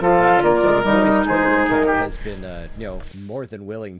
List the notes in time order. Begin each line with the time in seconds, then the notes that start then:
0.00 F3 F4 A4 F5
0.41 A#3 A#4 D5
0.64 G#3
0.83 G3 D#4 D#5
1.25 G#3 G#4 C5
1.67 D#3 A#4
1.86 G4